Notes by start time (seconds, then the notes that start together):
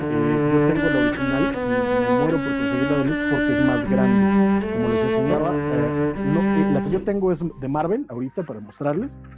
0.00 D3
0.76 D4
1.16 C#4
1.53 B3
2.29 C#4
3.07 D4
3.85 G3
4.61 A3
5.37 D3
6.14 G3